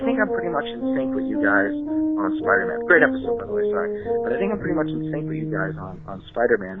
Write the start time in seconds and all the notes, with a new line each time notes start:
0.00 C4
0.26 A#3
0.80 C4
1.33 D4
1.86 D#4
2.42 A#3
2.96 C4
3.24 A#3
3.47 G#3
4.04 A#3
4.60 D#3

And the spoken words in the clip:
think I'm pretty much in sync with you guys on Spider-Man. Great episode, by the way. Sorry, but I think I'm pretty much in sync with you guys on on Spider-Man.